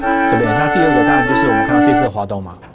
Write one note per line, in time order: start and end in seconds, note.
0.00 0.41 C#4
0.00 0.41 E4
0.00 2.07 A4
0.00 0.42 G5
0.41 1.23 D4
0.41 1.25 D4
0.41 1.04 F#5
1.04 1.25 G5
1.23 1.65 C#4
1.23 1.68 E4
1.23 1.47 A5
1.47 1.68 G5
1.66 2.07 D4
1.66 2.07 F#5